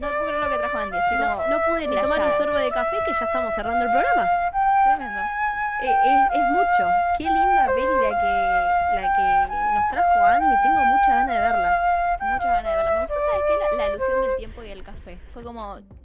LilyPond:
\new Staff \with { instrumentName = "flute" } { \time 4/4 \tempo 4 = 133 d''2 f''4 e''4 | d''2 e''2 | f''2 g''4 gis''4~ | gis''4 g''4 f''2 |
g''4 c''4 f''2 | g''4 gis''4 f''4 g''4~ | g''4 f''2 g''8 f''8 | e''4 d''2 c''4 | }